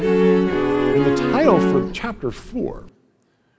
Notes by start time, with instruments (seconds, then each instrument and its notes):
0.00 cello F#3, viola C#4, violin F#4 A4
0.49 cello B2, viola D4, violin G#4
0.96 cello C#3, viola C#4, violin F4
1.17 viola B3
1.41 cello F#3, viola A3, violin C#4 F#4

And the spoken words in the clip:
And the title for chapter four